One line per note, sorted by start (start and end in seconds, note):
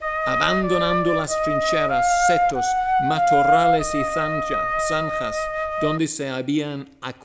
0.00 0.62 D#5
0.62 1.25 D5
1.27 1.88 D#5
1.88 2.51 F5
2.52 3.15 F#5
3.15 3.78 F5
3.78 5.98 D#5